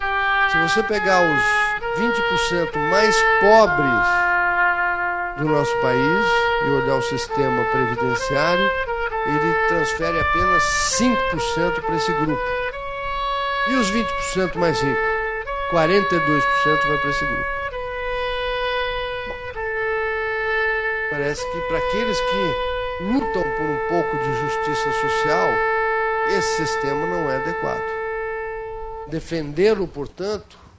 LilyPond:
\new Staff \with { instrumentName = "oboe" } { \time 4/4 \tempo 4 = 66 g'4 gis'4 ais'4 a'4 | f'2 ais'2 | a'8. ais'16 c''8. ais'16 a'4 d''4 | c''8 ais'8 a'8 b'8 cis''2 |
a'4 cis''2~ cis''8 b'8~ | b'4. a'2 b'8~ | b'4. a'2~ a'8~ | a'1 | }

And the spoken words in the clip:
se você pegar os 20% mais pobres do nosso país e olhar o sistema previdenciário, ele transfere apenas 5% para esse grupo. E os 20% mais ricos? 42% vai para esse grupo. Bom, parece que para aqueles que lutam por um pouco de justiça social, esse sistema não é adequado. Defendê-lo, portanto,